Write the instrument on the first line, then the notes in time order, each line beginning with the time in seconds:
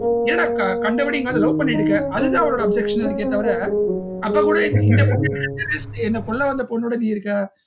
tuba
0.00 A#3
1.31 D#3
1.73 D#4
1.94 C#4
2.18 C4
2.37 A#3
2.58 G#3
3.02 C#4
3.22 C4
3.42 A#3
3.65 G#3
3.86 F#3
4.27 G#3
4.71 G#2
5.17 C#3